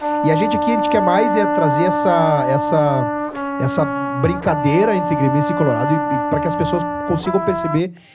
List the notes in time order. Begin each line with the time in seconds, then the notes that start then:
0.00 D4
3.33 C#4
4.45 D4
7.25 E4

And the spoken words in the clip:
E a gente aqui, a gente quer mais é trazer essa. essa essa brincadeira entre gremista e colorado e, para que as pessoas consigam perceber